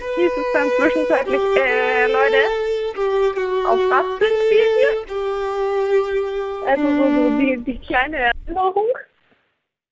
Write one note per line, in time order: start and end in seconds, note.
0.00 1.24 B4
1.24 1.67 G4
1.67 2.94 A4
2.95 3.36 G4
3.36 4.19 F#4
4.19 5.04 A4
5.08 6.73 G4
6.73 7.58 D4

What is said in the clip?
hieß es dann zwischenzeitlich, äh, Leute, auf was sind wir hier? Also so, so die, die kleine Erinnerung.